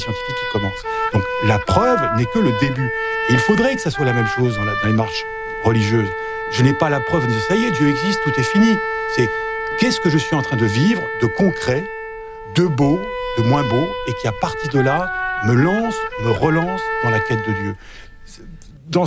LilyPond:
\new Staff \with { instrumentName = "oboe" } { \time 4/4 \tempo 4 = 108 b'4. a'8 b'4 e'4 | b'4 a'2 g'4 | d''4 a'2.~ | a'1~ |
a'1~ | a'2. b'4~ | b'2 a'8 g'8 fis'4 | gis'8 a'8 b'8 gis'8 a'2 | }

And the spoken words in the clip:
scientifique qui commence. Donc la preuve n'est que le début. Et il faudrait que ça soit la même chose dans, dans les marches religieuses. Je n'ai pas la preuve de dire ça y est, Dieu existe, tout est fini. C'est qu'est-ce que je suis en train de vivre de concret, de beau, de moins beau, et qui à partir de là me lance, me relance dans la quête de Dieu dans